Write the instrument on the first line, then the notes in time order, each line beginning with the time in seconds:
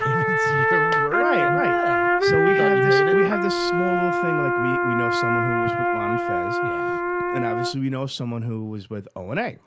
trumpet
0.00 A4
1.12 F4
2.20 G4
3.31 F4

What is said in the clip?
came into your work. Right, and- right. Yeah. So we have this. We have this small little thing. Like we we know someone who was with Ron and Fez, Yeah. and obviously we know someone who was with O and A.